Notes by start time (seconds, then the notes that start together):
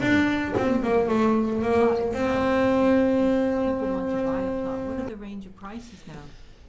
0.00 D4
0.57 C4
0.82 A#3
1.08 A3
1.61 A#3
2.13 C4